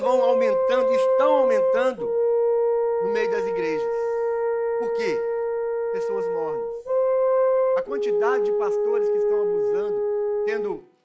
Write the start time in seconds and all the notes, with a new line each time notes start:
0.00 C5
1.97 A#4
6.85 C5
7.87 G#4